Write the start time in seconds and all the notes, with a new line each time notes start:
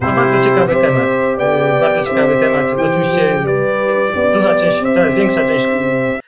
0.00 C3 E4 G4 C5
0.67 C4 G4 C5 E5
1.36 B3 D5 G5
2.05 C4 C5 E5
2.76 E3 G5
3.10 F3
3.42 G3 B4 D5
4.14 B3 D5
4.80 C4 C5 E5